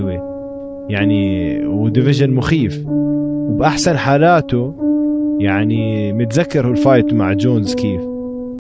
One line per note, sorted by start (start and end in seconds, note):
0.00 0.95 C#4
0.97 1.90 D4
1.90 2.85 D3
2.87 3.82 D4
3.82 4.77 C#4
4.78 5.73 D4
5.74 6.68 C#4
6.68 7.64 D4
7.65 8.59 B3